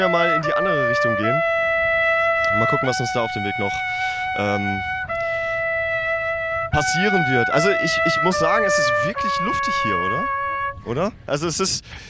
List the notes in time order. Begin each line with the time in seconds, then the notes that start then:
0.00 E5
0.42 D5
1.22 E5
2.84 F#5
5.08 E5
6.71 F#5
7.50 E5
8.31 D5
9.14 C#5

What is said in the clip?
ja mal in die andere Richtung gehen. Und mal gucken, was uns da auf dem Weg noch ähm, passieren wird. Also ich, ich muss sagen, es ist wirklich luftig hier, oder? Oder? Also es ist